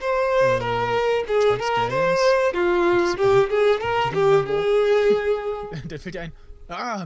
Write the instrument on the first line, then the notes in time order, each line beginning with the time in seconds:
violin
0.00 C5
0.60 A#4
1.27 G#4
1.59 A#4
1.89 C5
2.53 F4
3.17 G4
3.49 G#4
3.80 A#4
4.13 G4
4.45 G#4